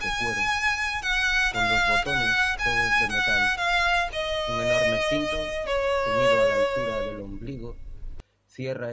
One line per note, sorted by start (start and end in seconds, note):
0.00 1.02 G#5
1.02 1.53 F#5
1.53 2.05 F5
2.05 2.57 F#5
2.59 3.09 G#5
3.09 3.57 F#5
3.57 4.08 F5
4.12 5.66 D#5
5.66 7.20 C#5